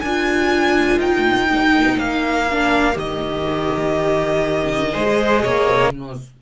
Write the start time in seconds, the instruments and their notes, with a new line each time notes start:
0.00 cello D4, viola F4, violin A#4 G#5
0.99 cello D#4, violin G5
1.48 viola D#4
1.98 cello A#3, violin F5
2.51 viola D4
2.93 cello D#3, viola G4, violin D#5
4.92 cello G#3, viola G#4, violin C5
5.42 cello A#3, violin C#5